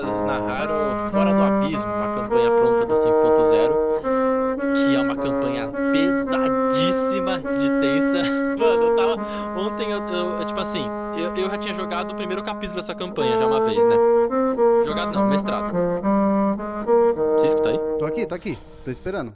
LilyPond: \new Staff \with { instrumentName = "bassoon" } { \time 4/4 \tempo 4 = 105 gis,4 gis4 g4 gis4 | ais4 dis2 c'4 | cis'4 cis4 cis'4 c'4~ | c'4 cis'2 ais4 |
gis1~ | gis2. a4 | ais4 c'8 ais8 gis8 g8 gis8 f8 | g4 gis8 ais8 dis2 | }